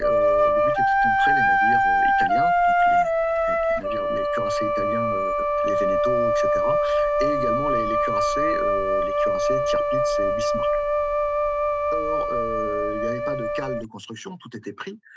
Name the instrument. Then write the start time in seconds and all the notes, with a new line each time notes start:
flute
0.00 D5
0.75 G5
2.28 F5
3.03 E5
3.82 D5